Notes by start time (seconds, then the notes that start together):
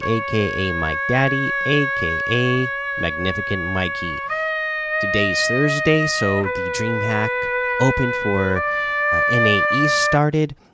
0.00 C#5
4.29 D#5
6.44 B4
8.55 D5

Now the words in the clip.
aka Mike Daddy, aka Magnificent Mikey. Today's Thursday, so the DreamHack opened for uh, NA East started.